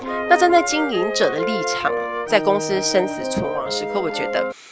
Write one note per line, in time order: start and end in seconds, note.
0.00 0.45 C4
0.00 0.27 F4
0.00 0.71 G#4
0.07 0.49 D#5
0.27 0.48 D#4
0.48 0.92 C#4
0.48 0.70 F4
0.48 0.92 F5
0.71 0.93 G4
0.71 0.94 A#4
0.92 1.34 G#3
0.92 1.15 G#4
0.92 1.83 C5
0.92 1.37 D#5
1.19 1.37 F#4
1.34 1.80 A3
1.34 2.27 F4
1.34 1.84 F5
1.83 2.26 A#3
1.83 3.17 A#4
1.83 2.26 D5
2.26 2.71 D#3
2.26 4.08 D#4
2.26 3.62 G5
2.75 2.96 D#4
2.96 3.18 D4
3.17 3.43 C4
3.17 3.85 C5
3.43 3.64 A#3
3.64 4.52 G#3
3.64 4.52 F5
3.87 4.09 B4
4.11 4.31 D4
4.11 4.52 C5
4.31 4.52 C4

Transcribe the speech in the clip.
那站在经营者的立场，在公司生死存亡时刻，我觉得